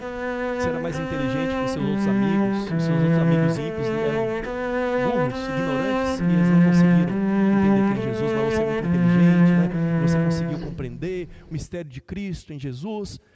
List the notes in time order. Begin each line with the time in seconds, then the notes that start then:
0.00 B3
0.93 C4
1.78 G3
2.70 E3
3.55 A3
4.45 B3
5.30 C4
6.19 F3
7.10 G3
7.95 A3
8.82 F3
9.72 E3